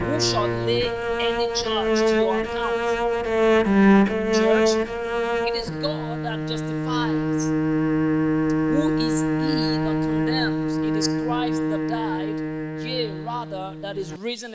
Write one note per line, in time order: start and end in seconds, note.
0.00 0.80 A#2
0.83 1.64 A#3
1.64 2.44 A3
2.44 3.24 A#3
3.24 3.65 A3
3.65 4.05 G3
4.08 4.85 A3
4.85 5.66 A#3
5.67 14.16 D#3